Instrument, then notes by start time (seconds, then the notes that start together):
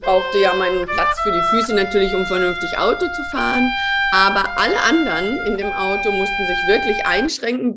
oboe
0.03 C5
0.87 D5
1.16 E5
1.68 F5
3.36 G5
4.45 F5
5.61 G5